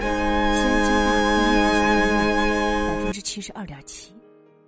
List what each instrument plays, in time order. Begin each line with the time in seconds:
0.00 cello G#3, viola D#4, violin C5 G#5